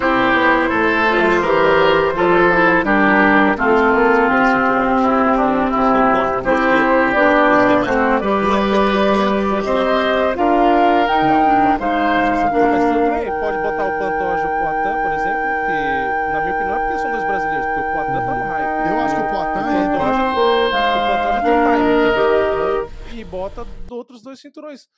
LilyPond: <<
  \new Staff \with { instrumentName = "flute" } { \time 4/4 \tempo 4 = 84 c''1 | ais'4 a'4 g'2~ | g'4 c''4 d''4 c''8 d''8~ | d''4. dis''4 f''4 g''8~ |
g''8 f''2 g''4.~ | g''1~ | g''1~ | g''4 f''4. dis''4. | }
  \new Staff \with { instrumentName = "oboe" } { \time 4/4 g'4 a'4 ais'4 a'4 | g'4 f'2 e'8 d'8 | e'4 g'2 fis'8 b'8~ | b'4. c''4 ais'4.~ |
ais'8 c''4 ais'2~ ais'8~ | ais'1~ | ais'1 | c''2 ais'2 | }
  \new Staff \with { instrumentName = "clarinet" } { \time 4/4 e'4. f'8 g'4 f'8 e'8 | d'4 c'2.~ | c'4 e'4 d'4 c'8 g'8~ | g'2~ g'8 f'4 dis'8 |
d'8 dis'4 d'4 dis'4.~ | dis'1~ | dis'1~ | dis'2 d'4 g'4 | }
  \new Staff \with { instrumentName = "bassoon" } { \time 4/4 c'8 b8 a4 e4 f4 | g4 a8 ais8 c'2 | c4 c'4 b4 a8 g8~ | g4. c'4 d'4 dis'8~ |
dis'8 gis4 ais4 dis4.~ | dis1~ | dis2 dis'4. d'8 | c'8 ais8 gis4 ais4 dis4 | }
>>